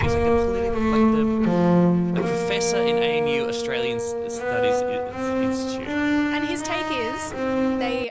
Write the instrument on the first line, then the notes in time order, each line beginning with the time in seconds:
double bass
0.01 A#3
0.74 A3
1.45 F3
2.21 A#3
4.39 B3
5.12 C4
5.85 D4
6.59 D#4
7.32 C4